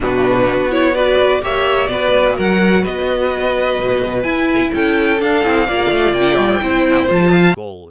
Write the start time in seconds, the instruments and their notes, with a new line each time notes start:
0.00 cello B2, viola D4, violin F#4 B4
0.46 cello B3
0.70 viola E4, violin C#5
0.94 viola F#4, violin B4 D5
1.41 cello A#3, viola G4, violin C#5 E5
1.87 cello B3, viola F#4, violin B4 D5
2.36 cello F#3, violin A#4 F#5
2.81 cello B3, violin B4 D#5
3.79 cello B2
4.22 viola E4, cello E4, violin G#5
4.74 cello C#4, violin A4 G5
5.19 viola D4, cello D4, violin F5
5.43 cello C4, viola E4
5.67 cello A#3, viola F4, violin D5
5.91 cello A3
6.12 cello A#3, violin G5
6.37 cello G3
6.61 cello C4, viola E4, violin C5
7.08 cello F3, viola F4, violin A5
7.31 violin F5